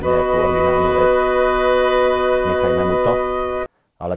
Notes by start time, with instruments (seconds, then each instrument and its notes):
0.00 bassoon B3, clarinet F#4, oboe B4, flute D#5